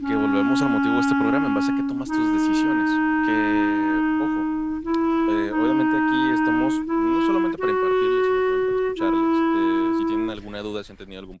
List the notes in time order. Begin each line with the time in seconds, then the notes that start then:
0.00 C#4
2.06 D#4
4.82 E4
5.48 D#4
6.85 E4
7.57 F#4
8.96 E4